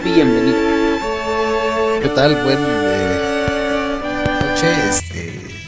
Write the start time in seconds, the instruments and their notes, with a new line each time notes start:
0.00 cello C#4, viola E4, violin A4 A5
1.00 cello A3, viola A4, violin C#5
2.01 cello D4, violin D5 F#5
3.01 cello C#4
4.00 cello B3, viola D4, violin G5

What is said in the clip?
bienvenido. ¿Qué tal? Buen eh, noche, este,